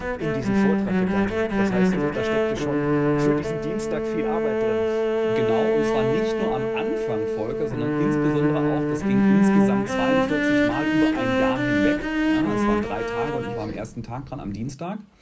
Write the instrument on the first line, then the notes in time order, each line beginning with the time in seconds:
cello
0.00 B3
0.20 A3
0.44 G3
0.88 F#3
1.07 G3
1.29 A3
1.50 G3
1.71 F#3
1.95 D3
2.13 A3
2.59 D3
3.42 A3
7.71 D3
9.01 G3
9.87 C4
10.29 D4
10.72 D#4
11.15 C4
11.56 D4
12.01 D#4
12.44 G#3
12.82 A#3